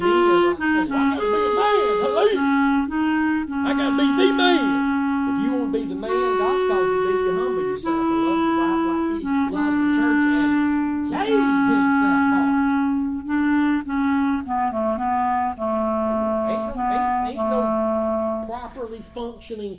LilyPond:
\new Staff \with { instrumentName = "clarinet" } { \time 4/4 \tempo 4 = 104 f'4 dis'8 cis'8 gis'2 | cis'4 dis'4 cis'2~ | cis'2~ cis'8 fis'4.~ | fis'4. e'2~ e'8 |
cis'8 d'2. cis'8~ | cis'2. d'4 | cis'4 b8 a8 b4 a4~ | a4 b4 a2 | }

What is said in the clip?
men like to think, well, I got to be a man. Hello. I got to be the man. If you want to be the man, God's called you to be, you humble yourself and love your wife like He loved the church and gave Himself for it. Amen. Amen. Ain't no ain't, ain't no properly functioning